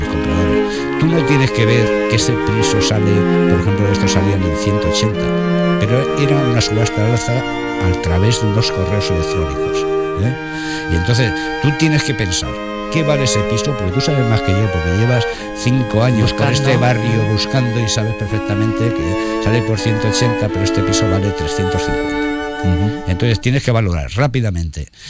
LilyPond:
<<
  \new Staff \with { instrumentName = "violin" } { \time 4/4 \tempo 4 = 82 gis'4. ais'8 c''4 ais'4 | gis'4 ais'4 c''4 d''4 | dis''4 f''2 dis''4~ | dis''2 g''2~ |
g''4 dis''2 f''4 | g''4 gis''2.~ | gis''2 a''4 gis''4 | e''4 fis''2. | }
  \new Staff \with { instrumentName = "violin" } { \time 4/4 dis'4 f'8 g'8 gis'4 g'4 | f'4 dis'2 f'4 | g'4 gis'8 ais'2~ ais'8~ | ais'4 g'4 ais'2~ |
ais'4 c''2 cis''4~ | cis''4 c''2.~ | c''4 cis''2 b'4 | a'1 | }
  \new Staff \with { instrumentName = "viola" } { \time 4/4 c'4 cis'4 dis'4. cis'8 | c'4 ais4 gis2 | ais8 dis'4. d'4 g'4~ | g'2 dis'2~ |
dis'2 gis'2 | ais'4 dis'2.~ | dis'4 e'2 d'4 | e'4 d'2. | }
  \new Staff \with { instrumentName = "cello" } { \time 4/4 gis4 cis4 gis4 dis4 | f4 g4 gis4 f4 | dis4 ais4 ais,4 dis4~ | dis1~ |
dis4 gis2 cis'4 | ais4 gis2.~ | gis4 cis'4 a4 b4 | cis'4 d'2. | }
>>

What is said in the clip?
los compradores. Tú no tienes que ver que ese piso sale, por ejemplo, estos salían en 180, pero era una subasta alza a través de unos correos electrónicos. ¿eh? Y entonces tú tienes que pensar qué vale ese piso, porque tú sabes más que yo, porque llevas cinco años por este barrio buscando y sabes perfectamente que sale por 180, pero este piso vale 350. Entonces tienes que valorar rápidamente